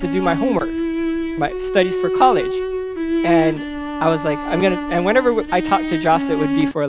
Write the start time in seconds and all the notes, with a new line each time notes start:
0.00 C#4
0.59 E4
1.48 F#4
2.96 E4
3.56 D4
5.48 D#4
6.12 C#4